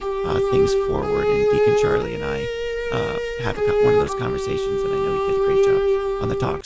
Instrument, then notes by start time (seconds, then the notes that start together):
viola
0.00 G4
1.02 G#4
2.02 A#4
3.55 G#4
4.07 G4